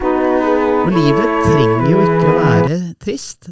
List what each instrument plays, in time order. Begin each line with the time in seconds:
0.00 cello B3, saxophone D#4, horn F#4, flute B4
0.43 horn G#4
0.89 cello A3, saxophone E4, horn A4, flute C#5
1.79 cello E3, horn G#4, flute B4
2.24 saxophone B3